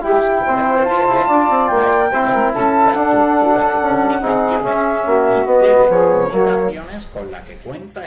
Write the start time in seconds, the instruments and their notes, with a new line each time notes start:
0.00 trombone E4, bassoon E4, saxophone G4, flute G5
0.45 bassoon C4, saxophone C5
0.81 trombone F4, bassoon F4, flute A5
1.07 bassoon E4
1.26 bassoon D4, saxophone D5
1.49 bassoon C4
1.67 bassoon A#3, flute G5
2.10 bassoon C4, trombone E4, saxophone C5
2.32 saxophone A#4
2.53 bassoon C#4, saxophone A4, flute A5
2.93 bassoon D4, trombone D4, flute F#5
3.81 bassoon C#4
4.20 bassoon C4, trombone D#4, saxophone G#4
4.61 bassoon C#4, trombone C#4, flute E5
5.04 bassoon A#3, saxophone F#4
5.45 bassoon B3, trombone B3, flute D#5
5.89 bassoon F3, saxophone G#4, flute C#5
6.29 bassoon F#3, trombone A#3, saxophone F#4